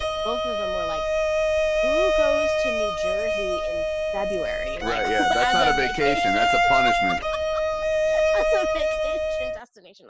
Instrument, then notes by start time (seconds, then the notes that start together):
violin
0.00 D#5
4.80 F#5
6.00 F5
7.22 D#5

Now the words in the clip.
both of them were like, who goes to New Jersey in February? Like, right, yeah. That's not a vacation. vacation. That's a punishment. as a vacation destination.